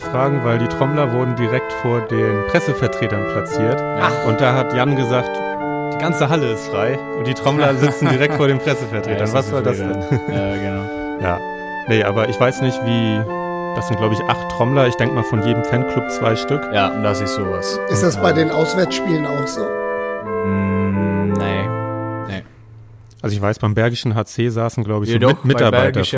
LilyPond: <<
  \new Staff \with { instrumentName = "trumpet" } { \time 4/4 \tempo 4 = 86 b'2 c''4 d''4 | e''4 f''2 g''4 | f''4 e''2.~ | e''2 fis''2 |
a''4 g''2 a''4~ | a''2 f''2 | e''4 d''4 f''4 e''4 | d''4 c''4 b'8 a'4. | }
  \new Staff \with { instrumentName = "horn" } { \time 4/4 gis'2 a'4 b'4 | cis''4 d''2 ais'4 | a'1~ | a'1~ |
a'4 b'4 c''2~ | c''2 d''2~ | d''8 c''8 b'4 a'4 g'8 a'8 | b'4 a'4 gis'4 e'4 | }
  \new Staff \with { instrumentName = "trombone" } { \time 4/4 e'2. g'4~ | g'4 a'2 d'4~ | d'4 cis'2.~ | cis'2 d'2~ |
d'2 e'4 f'4~ | f'4. g'8 a'4 g'4~ | g'2 c'8 d'8 e'4~ | e'2 d'8 c'4. | }
  \new Staff \with { instrumentName = "tuba" } { \time 4/4 e2 a4 g4 | fis8 e8 d4 d'4 g4 | d4 a2.~ | a2 d'2 |
fis4 g4 c'4 f4~ | f4 f'8 e'8 d'8 c'8 b4 | c'4 g4 a8 b8 c'4 | gis4 a4 e4 a,4 | }
>>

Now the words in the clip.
fragen, weil die Trommler wurden direkt vor den Pressevertretern platziert. Ja. Und da hat Jan gesagt, die ganze Halle ist frei und die Trommler sitzen direkt vor den Pressevertretern. Ja, Was soll das denn? Ja, genau. ja. Nee, aber ich weiß nicht, wie. Das sind, glaube ich, acht Trommler. Ich denke mal von jedem Fanclub zwei Stück. Ja, das ist sowas. Ist das bei den Auswärtsspielen auch so? Mm, nee. Nee. Also ich weiß, beim Bergischen HC saßen, glaube ich, so Jedoch, mit bei Mitarbeiter Bergische